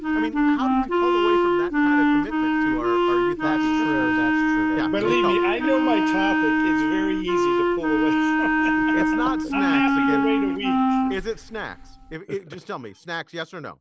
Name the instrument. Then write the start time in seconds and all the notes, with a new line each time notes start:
clarinet
0.00 D#4
0.32 D4
0.57 C4
0.88 F4
1.70 D4
2.27 D#4
2.80 F4
3.36 D#4
5.01 F4
5.57 D#4
7.24 F4
7.79 D#4
9.47 C#4
10.59 C4